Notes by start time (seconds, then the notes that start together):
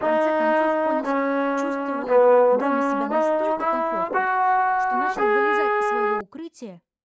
0.01 D#4
1.03 C#4
2.07 B3
2.59 C#4
3.10 D#4
3.59 E4
4.13 F#4
5.18 G#4